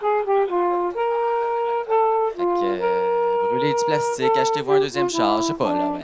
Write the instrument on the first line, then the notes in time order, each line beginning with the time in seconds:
saxophone
0.01 G#4
0.23 G4
0.47 F4
0.94 A#4
1.86 A4
2.33 F4
2.78 A#4
4.18 A4
4.64 G4
4.91 F4
5.10 E4
5.59 D4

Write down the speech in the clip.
Fait que euh, brûlez du plastique, achetez-vous un deuxième char, je sais pas, là, mais.